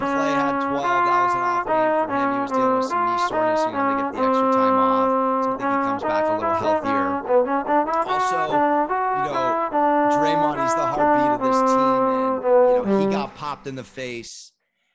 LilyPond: \new Staff \with { instrumentName = "trombone" } { \time 4/4 \tempo 4 = 145 cis'2 f'2 | dis'4 cis'4 c'4 f'4 | dis'4 cis'4 c'2~ | c'4. cis'4 dis'4 e'8 |
dis'8 cis'4 b8 cis'8 d'8 e'8 fis'8~ | fis'8 d'4 fis'4 e'4 d'8~ | d'4. e'4 d'4 c'8~ | c'2 b4 g4 | }